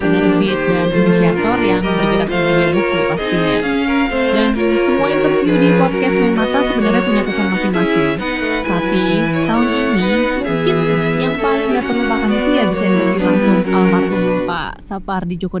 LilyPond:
<<
  \new Staff \with { instrumentName = "violin" } { \time 4/4 \tempo 4 = 132 g'4 c''2 ais'4 | dis''4 f''4 cis''4 dis''4 | f''2 cis''2 | b'4 ais'4 dis''4 cis''4 |
fis''4 e''4 fis''4 gis''4~ | gis''4 fis''2 e''4~ | e''2 fis''4 d''4 | cis''4 b'4 ais'4 b'4 | }
  \new Staff \with { instrumentName = "violin" } { \time 4/4 d'4 g'4 f'2 | ais'4 c''4 ais'4 gis'4~ | gis'8 ais'8 c''4 ais'2 | gis'4 fis'2.~ |
fis'4 gis'4 b'2~ | b'8 cis''16 dis''16 cis''4 b'8. fis'16 gis'4~ | gis'4 a'8. g'16 fis'2~ | fis'8 e'8 d'8 e'8 fis'2 | }
  \new Staff \with { instrumentName = "viola" } { \time 4/4 ais2 a4 d'4 | g'4 f'2 dis'4 | cis'4 c'4 f'4 fis'4 | cis'2 b4 ais8 b8 |
cis'8 dis'8 e'4 dis'4 e'4~ | e'2 dis'4 b4~ | b4 cis'2 b4 | ais4 b4 cis'4 d'4 | }
  \new Staff \with { instrumentName = "cello" } { \time 4/4 g8 f8 dis4 f4 ais,4 | g4 a4 ais4 c'4 | cis'4 a4 ais4 dis4 | f4 fis4 b4 fis8 gis8 |
ais8 b8 cis'4 b8 a8 gis8 fis8 | e4 a4 b4 e4~ | e4 a4 ais4 b4 | fis4 g4 fis4 b,4 | }
>>